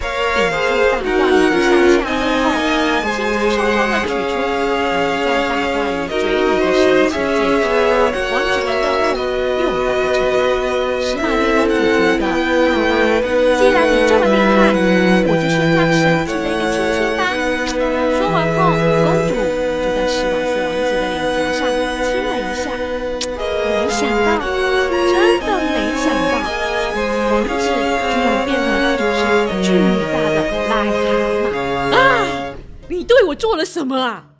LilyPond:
<<
  \new Staff \with { instrumentName = "violin" } { \time 4/4 \tempo 4 = 59 f''4 fis''4 gis''4. fis''8 | f''2 dis''4 e''4 | fis''8 e''8 dis''2 e''8 fis''8 | g''4 fis''4 e''8 fis''8 g''4 |
fis''4. e''4. fis''4~ | fis''2. dis''8 f''8 | fis''8 ais''8 gis''2 f''4 | fis''8 f''8 dis''2 f''4 | }
  \new Staff \with { instrumentName = "violin" } { \time 4/4 cis''8 c''8 ais'4 dis''4 c''4 | cis''2 ais'8 c''8 cis''4~ | cis''4 b'2 a'4 | b'1 |
cis''4 b'2.~ | b'1 | cis''4 dis''8 cis''8 dis''8 c''8 cis''4~ | cis''2 c''4 cis''4 | }
  \new Staff \with { instrumentName = "viola" } { \time 4/4 ais'8 gis'8 fis'8 f'8 dis'4 gis'4~ | gis'2 fis'4 gis'4 | fis'2. e'4~ | e'4 dis'4 e'2~ |
e'4 dis'4 gis'4 dis'4~ | dis'2. gis'4 | fis'8 f'8 dis'4 gis'2 | cis'8 gis'8 ais'4 gis'2 | }
  \new Staff \with { instrumentName = "cello" } { \time 4/4 ais4 dis'8 cis'8 c'8 ais8 gis4 | cis'2 dis'4 cis'8 b8 | ais4 b2 c'4 | b8 a8 b8 a8 g8 fis8 e4 |
a4 b4 e4 b4~ | b2. ais8 gis8 | ais4 c'4 ais8 gis8 cis'8 c'8 | ais8 gis8 fis8 dis8 gis4 cis4 | }
>>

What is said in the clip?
顶住大怪鱼的上下颚后，轻轻松松地取出含在大怪鱼嘴里的神奇戒指。王子的任务又达成了。史玛蒂公主觉得，好吧，既然你这么厉害，我就献上神奇的一个亲亲吧。说完后，公主就在史瓦斯王子的脸颊上亲了一下。没想到。真的没想到，王子居然变成一只巨大的癞蛤蟆啊！你对我做了什么啊？